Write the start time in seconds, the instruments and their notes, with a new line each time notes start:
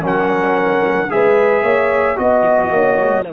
0.00 tuba F#3, trombone C#4, horn A#4
0.06 trumpet F#5
1.09 tuba G#3, trombone G#4, horn B4, trumpet E5
1.62 tuba A#3, horn C#5
2.15 tuba B3, trombone F#4, horn D#5, trumpet D#5
2.70 tuba A#3, horn C#5